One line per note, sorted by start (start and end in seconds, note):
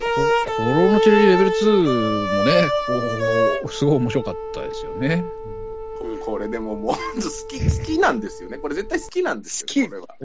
0.01 0.46 A#4
0.46 1.83 A4
1.85 3.19 D5
3.19 3.63 C#5
3.63 9.09 A4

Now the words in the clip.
こ、コロノチェレベル2もね、こう、すごい面白かったですよね。これでももう、好き、好きなんですよね。これ絶対好きなんですよ、好き。